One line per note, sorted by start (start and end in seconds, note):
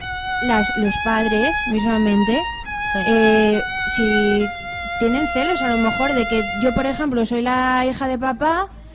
0.00 0.84 F#5
0.84 1.72 G#5
1.76 2.64 A#5
2.65 3.52 G#5
3.52 4.40 F#5
4.40 7.04 F5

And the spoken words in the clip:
las, los padres, mismamente, Sí. eh, si tienen celos a lo mejor de que yo, por ejemplo, soy la hija de papá,